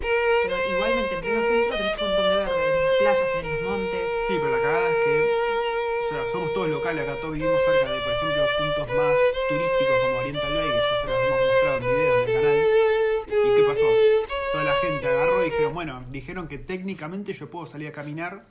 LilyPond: \new Staff \with { instrumentName = "violin" } { \time 4/4 \tempo 4 = 122 ais'4 c''4. ais'4 dis''8 | d''4 c''2 ais'4~ | ais'1~ | ais'2. c''4 |
d''2 b'4 c''4~ | c''4 d''4. c''4. | b'4 a'2 gis'4 | a'4 cis''4. b'4 ais'8 | }